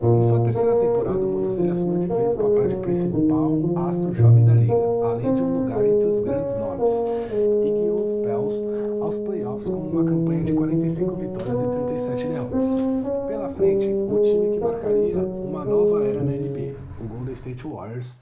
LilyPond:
\new Staff \with { instrumentName = "tuba" } { \time 4/4 \tempo 4 = 115 ais,4 ais4 fis4 f4 | ais8 gis8 fis8 f8 dis4 f4 | ais,4 ais4 c'4 gis4 | cis'4 ais4 gis2~ |
gis2~ gis8 fis8 e4 | dis8 e8 fis4 b2 | c'4 cis'4 g4 gis4 | ais8 gis8 fis4 gis4 cis4 | }